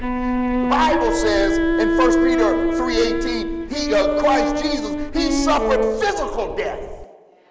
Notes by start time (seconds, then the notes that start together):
0.00 B3
0.90 E4
3.71 D4
5.14 C#4
5.57 A3